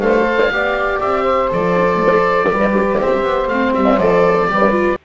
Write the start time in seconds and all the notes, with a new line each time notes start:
0.00 A3 A4 C5 F5
0.50 B3 G4 D5
1.00 C4 E5
1.22 C5
1.49 F3 A4 D5
2.50 G3 G4 B4
3.00 C4 C5 E5
3.22 B3
3.47 A3 C4 F5
3.74 G3 E5
3.97 F3 A4 D5
4.47 G3 G4 B4
4.71 F4